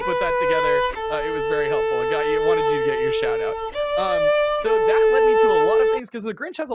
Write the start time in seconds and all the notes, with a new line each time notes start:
0.00 B4
0.95 A4
3.73 D5
4.64 A4